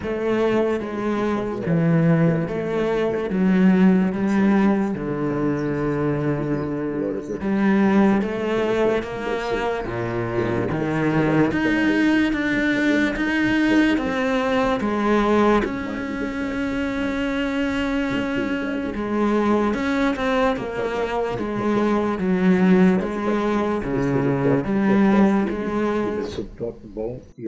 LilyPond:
\new Staff \with { instrumentName = "cello" } { \time 4/4 \tempo 4 = 73 a4 gis4 e4 a4 | fis4 g4 d2~ | d4 g4 a4 ais4 | ais,4 dis4 dis'4 d'4 |
dis'4 c'4 gis4 cis'4~ | cis'2. gis4 | cis'8 c'8 ais4 gis4 fis4 | gis4 cis4 g4 gis4 | }